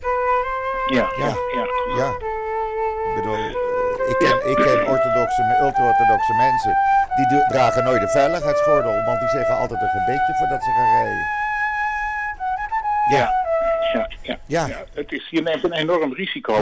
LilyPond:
\new Staff \with { instrumentName = "flute" } { \time 4/4 \tempo 4 = 136 b'4 c''2 b'4~ | b'4 a'2. | b'4 c''4 d''4 e''4 | fis''4 g''4 a''4 g''4 |
fis''4 e''2 d''4 | e''2 fis''2 | a''4 gis''2. | fis''8 gis''16 a''16 gis''4 fis''8 e''4. | }